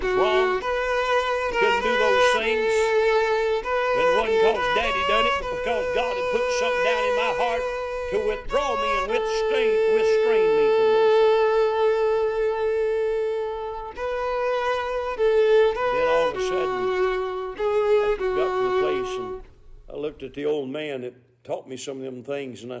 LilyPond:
\new Staff \with { instrumentName = "violin" } { \time 4/4 \tempo 4 = 99 fis'4 b'4. ais'8 b'4 | a'2 b'4 a'8 b'8 | cis''4 b'2.~ | b'2 cis''4 a'4~ |
a'1~ | a'2. b'4~ | b'4 a'4 b'4 fis'4~ | fis'4 gis'4 fis'2 | }